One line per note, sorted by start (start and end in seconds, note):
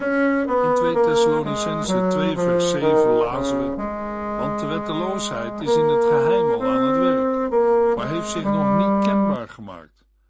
0.00 0.47 C#4
0.47 0.94 B3
0.94 1.41 A#3
1.44 1.87 G#3
1.87 2.34 F#3
2.35 2.80 F3
2.80 3.26 D#3
3.31 3.77 C#3
3.77 5.65 G#3
5.65 6.58 A#3
6.58 7.50 C4
7.50 7.97 A#3
7.97 8.43 G#3
8.43 9.36 G3